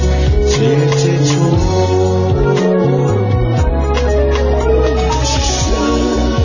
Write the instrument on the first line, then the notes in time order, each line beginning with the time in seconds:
tuba
0.01 F#3
0.30 G#3
0.58 A3
1.16 D3
1.43 E3
1.72 F#3
2.32 G#3
2.60 A3
2.87 B3
4.04 G#3
4.62 A3
5.18 C#4
5.76 D4